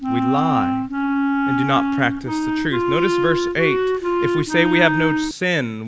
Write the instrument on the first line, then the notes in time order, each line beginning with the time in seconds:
clarinet
0.00 C4
0.88 C#4
2.24 D#4
2.69 F4
3.55 F#4
4.00 F4
4.46 D#4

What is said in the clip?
we lie and do not practice the truth. Notice verse 8. If we say we have no sin,